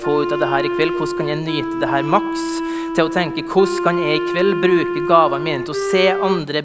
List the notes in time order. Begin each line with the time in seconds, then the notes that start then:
0.00 F4
1.43 E4
3.55 F4
5.70 G4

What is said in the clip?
få ut av det her i kveld? Hvordan kan jeg nyte det her maks? Til å tenke hvordan kan jeg i kveld bruke gavene mine til å se andre